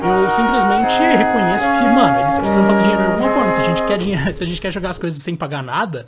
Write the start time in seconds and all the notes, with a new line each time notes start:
0.00 D#4 F#4 A#4 F#5
0.78 C4 D#4 G#4
1.58 C#4 F5
2.40 G3 A#4 D#5
3.18 G#3 C4 G#4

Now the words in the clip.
Eu simplesmente reconheço que, mano, eles precisam fazer dinheiro de alguma forma. Se a gente quer dinheiro, se a gente quer jogar as coisas sem pagar nada,